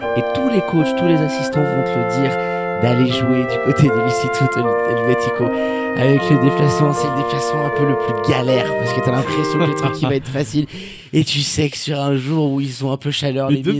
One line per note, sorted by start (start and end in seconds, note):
0.00 0.77 A#3
0.00 0.78 F4
0.00 0.76 D5
0.00 1.54 G5
0.76 1.54 C4
0.76 1.52 E4
0.76 4.60 C5
1.52 3.08 F3
1.52 3.06 A4
1.52 3.08 F5
3.09 3.47 C4
3.09 3.84 G4
3.09 3.86 E5
3.47 3.84 A#3
3.84 4.61 A3
3.84 5.38 F4
3.84 4.63 F5
4.60 5.38 A#3
4.60 6.14 A#4
4.60 5.40 D5
5.39 6.16 C4
5.39 6.15 D#4
5.39 6.94 D#5
6.15 6.94 F3
6.15 8.45 F4
6.15 6.94 A4
6.94 7.70 A#3
6.94 10.02 A#4
6.94 8.47 D5
7.70 8.44 A3
8.44 9.21 G3
8.44 8.84 D#4
8.44 9.24 D#5
8.86 9.24 F4
9.24 10.01 D#3
9.24 10.01 G4
9.24 10.00 C5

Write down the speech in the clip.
Et tous les coachs, tous les assistants vont te le dire d'aller jouer du côté de l'Istituto Helvetico. Avec le déplacement, c'est le déplacement un peu le plus galère parce que tu as l'impression que le truc va être facile. Et tu sais que sur un jour où ils sont un peu chaleur, les depuis